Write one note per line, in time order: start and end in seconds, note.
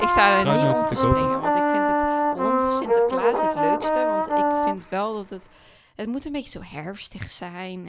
0.00 0.46 F4
0.46 0.94 D#4
0.94 1.42 C4
1.44 2.37 D4
2.37 2.84 C4
2.86 3.09 A#3
3.09 3.20 C4
3.20 3.32 A#3
3.37 3.55 D#4
3.55 3.79 D4
3.82 4.29 D#4
4.29 4.76 D4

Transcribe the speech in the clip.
Ik sta er niet om te, te kopen. springen, want ik vind het rond Sinterklaas het leukste. Want ik vind wel dat het... Het moet een beetje zo herfstig zijn.